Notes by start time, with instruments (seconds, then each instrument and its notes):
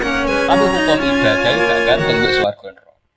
0.00 double bass A#3, cello C#4, clarinet A#4, violin F#5
0.26 double bass G#3, clarinet B4, violin G#5
0.50 double bass F#3, clarinet C#5, violin A#5
0.74 cello D#4
0.98 double bass C#4, cello F4, violin G#5
1.51 double bass A#3
1.97 double bass D#3, cello F#4, violin F#5
2.23 clarinet C5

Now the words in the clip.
Tapi hukum ibadah itu gak gantung mbek swarga neraka.